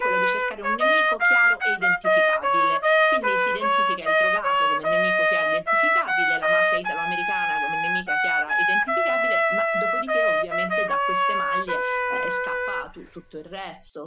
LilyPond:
\new Staff \with { instrumentName = "trumpet" } { \time 4/4 \tempo 4 = 149 b'4. cis''8 dis''4 f''4 | fis''8 f''8 dis''4 cis''4 dis''4 | b'4 cis''4 dis''4 cis''4 | dis''2 e''4 fis''4 |
dis''4 gis''2. | fis''4 gis''4 e''2~ | e''4 dis''4 e''8 dis''8 cis''4~ | cis''4 b'2. | }